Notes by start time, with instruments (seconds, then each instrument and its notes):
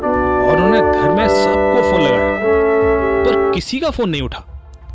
0.00 tuba B3, trombone D4, horn F#4, trumpet D5
0.61 tuba A3
1.18 horn B4, trumpet E5
1.24 tuba G3
2.40 tuba A3, trombone C#4, horn A4
2.99 horn G4